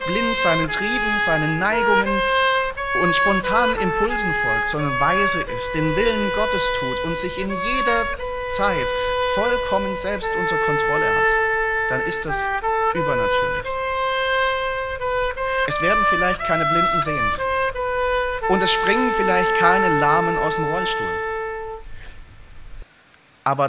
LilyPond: \new Staff \with { instrumentName = "oboe" } { \time 4/4 \tempo 4 = 88 c''4 gis'4. ais'8 c''4 | cis''4 b'8 a'8 gis'4 cis''4 | b'2. cis''4 | b'2. a'4~ |
a'2 g'8 a'8 b'4 | c''2 b'8 c''8 d''4 | e''4 d''8 c''8 b'4 a'4~ | a'1 | }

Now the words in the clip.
blind seinen Trieben, seinen Neigungen und spontanen Impulsen folgt, sondern weise ist, den Willen Gottes tut und sich in jeder Zeit vollkommen selbst unter Kontrolle hat, dann ist das übernatürlich. Es werden vielleicht keine Blinden sehend und es springen vielleicht keine Lahmen aus dem Rollstuhl. Aber